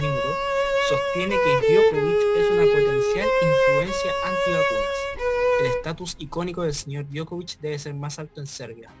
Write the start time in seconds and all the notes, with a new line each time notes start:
0.00 C#5
1.29 B4
1.61 A4
1.93 G#4
3.20 C5
3.87 C#5
5.18 B4